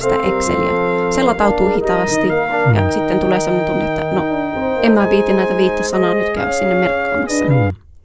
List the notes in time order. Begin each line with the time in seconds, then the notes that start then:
0.00 A3 C4 C5 F5
0.22 G3 A#4
0.45 F3 A4
1.34 A#3 D4 A#4
1.59 G#3
1.80 G3 D#4 D#5
2.07 D#3
2.29 A#3 F5
2.50 D4
2.73 D#3 D#4 G5
4.13 D#4
4.29 D4
4.54 C4 C5
4.76 A#3
4.98 G#3 G#5
5.91 G#4 D#5
6.36 C#4 C#5 F5
7.26 D4 B4 D#5
7.50 F5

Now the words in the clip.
sitä Exceliä. Se latautuu hitaasti mm. ja sitten tulee sellainen tunne, että no en mä viiti näitä viittä sanaa nyt käydä sinne merkkaamassa. Mm.